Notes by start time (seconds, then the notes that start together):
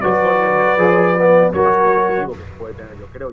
0.00 F#3 F#4 B4 D5
0.77 F3 G#4
1.15 B3
1.52 F#3 F#4 A#4 C#5